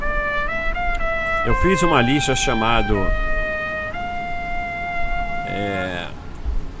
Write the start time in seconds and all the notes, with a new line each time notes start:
0.00 D5
0.47 E5
0.74 F5
0.98 E5
1.48 C5
1.94 G5
2.93 D#5
3.93 F5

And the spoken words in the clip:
Eu fiz uma lista chamado é,